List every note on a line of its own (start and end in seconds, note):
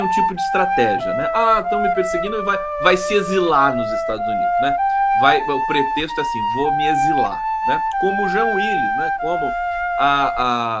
0.00 0.32 A5
0.36 0.99 G5
0.99 1.62 E5
1.63 1.94 F5
1.94 2.24 E5
2.24 3.51 D5
3.52 4.15 E5
4.16 4.77 F5
4.77 5.38 G5
5.38 6.01 A5
6.07 6.64 A#5
6.64 7.27 G5
7.30 7.92 A5
7.92 9.18 G5
9.18 10.44 F5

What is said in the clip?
um tipo de estratégia, né? Ah, estão me perseguindo e vai, vai se exilar nos Estados Unidos, né? Vai, o pretexto é assim, vou me exilar, né? Como o Jean Willis, né? Como a,